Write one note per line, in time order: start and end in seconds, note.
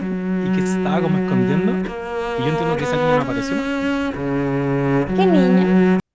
0.00 1.85 F#3
1.87 2.79 A#3
2.79 3.21 B3
3.21 4.14 C#4
4.15 5.07 C#3
5.07 6.00 F#3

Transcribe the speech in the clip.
y que se estaba como escondiendo, y yo entiendo que esa niña no apareció más. ¿Qué niña?